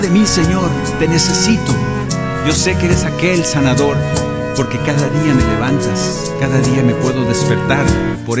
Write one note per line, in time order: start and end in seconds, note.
0.00 0.51 A#3
0.00 1.05 C#4
0.00 0.56 C#5
0.00 2.08 F#5
0.53 1.04 G#3
0.53 1.04 B4
1.04 1.56 F#3
1.04 5.11 F#4
1.04 1.54 A#4
1.54 2.07 G#3
1.54 2.04 B4
2.04 2.56 A#3
2.04 2.55 C#5
2.04 2.58 E5
2.56 3.07 F#3
2.56 3.08 A#4
2.56 5.12 D#5
3.07 4.59 B3
3.07 7.15 B4
4.61 5.11 A#3
5.11 5.62 G#3
5.11 5.62 E4
5.11 5.63 E5
5.62 6.12 F#3
5.62 6.14 F#4
5.62 6.14 D#5
6.12 7.14 E3
6.12 7.15 G#4
6.12 8.16 C#5
7.14 8.16 F#3
7.14 7.66 F#4
7.14 8.16 A#4
7.66 8.16 E4